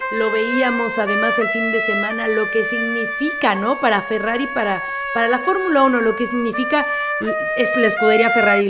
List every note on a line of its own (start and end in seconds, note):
0.00 1.06 C5
1.06 1.40 D5
1.40 2.10 E5
2.10 3.51 D5
3.53 6.52 C#5
6.52 7.23 D5
7.26 7.96 D#5
7.96 8.61 F5